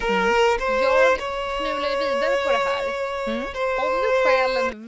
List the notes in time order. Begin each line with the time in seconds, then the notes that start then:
0.00 A#4
0.59 C5
1.18 C#5
3.53 C5